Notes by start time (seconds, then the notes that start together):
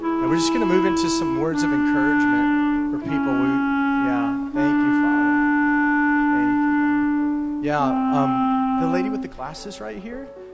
0.00 E4
1.50 D4
3.04 C#4
4.51 D4
7.76 C4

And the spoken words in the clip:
And we're just going to move into some words of encouragement for people. We, yeah, thank you, Father. Thank you, God. Yeah, um, the lady with the glasses right here.